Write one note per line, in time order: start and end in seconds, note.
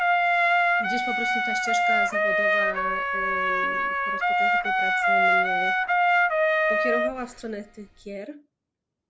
0.00 0.83 F5
0.83 1.67 F#5
1.67 2.09 F5
2.11 2.74 D#5
2.74 4.20 C#5
4.20 4.62 F5
4.64 5.03 F#5
5.03 5.44 F5
5.44 5.86 F#5
5.87 6.29 F5
6.29 7.13 D#5